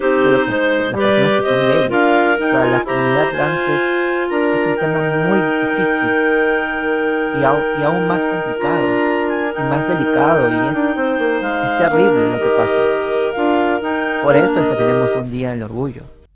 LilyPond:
<<
  \new Staff \with { instrumentName = "clarinet" } { \time 4/4 \tempo 4 = 126 c''2 d''4 dis''4 | f''4 g''8 gis''8 ais''4 gis''4~ | gis''4 ais''4 g''2~ | g''1~ |
g''2 ais''4. gis''8 | g''1 | f''4. dis''2~ dis''8 | f''4 g''4 f''8 dis''4. | }
  \new Staff \with { instrumentName = "clarinet" } { \time 4/4 g'4 c''4 b'4 c''4 | ais'2 c''2~ | c''4 ais'2.~ | ais'1~ |
ais'1~ | ais'2. c''4~ | c''4 ais'2.~ | ais'1 | }
  \new Staff \with { instrumentName = "clarinet" } { \time 4/4 dis'2 g'2 | f'4 dis'8 f'8 g'4 f'4~ | f'2 dis'2~ | dis'1~ |
dis'2 f'2 | dis'1~ | dis'4 d'4 g'2 | f'4 dis'4 d'4 g'4 | }
  \new Staff \with { instrumentName = "bassoon" } { \time 4/4 c'4 gis4 g4 c'4 | d'4 dis'4 e'4 f'4~ | f'4 d'4 dis'2 | dis1~ |
dis4 dis'4 d'2 | dis'4 dis4 dis'8 d'8 c'8 ais8 | gis4 ais4 dis2 | d'4 dis'4 ais4 dis4 | }
>>